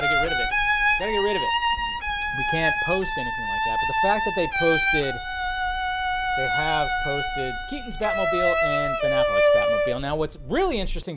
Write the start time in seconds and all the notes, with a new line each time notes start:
0.00 F5
0.27 F#5
0.51 G#5
1.00 A#5
2.01 G#5
3.01 A5
4.51 G5
5.02 F#5
8.03 E5
9.00 D5